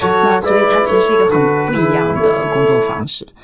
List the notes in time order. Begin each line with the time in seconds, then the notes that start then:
0.00 F#3 F#4 A4 C#5
0.42 G#3 E4 B4 D5
0.86 A3 C#5
1.09 A4
1.29 D3 F#4 B4
1.72 E3 E4 G#4
2.15 A3 A4 C#5